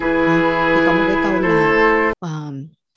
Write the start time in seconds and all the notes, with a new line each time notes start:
0.00 E3 E4 G#4 B4
1.41 A3 A4 C5